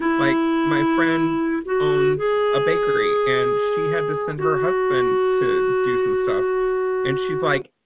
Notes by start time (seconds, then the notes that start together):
0.00 E4
1.65 F#4
2.16 G#4
4.38 F#4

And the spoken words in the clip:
Like my friend owns a bakery and she had to send her husband to do some stuff. And she's like,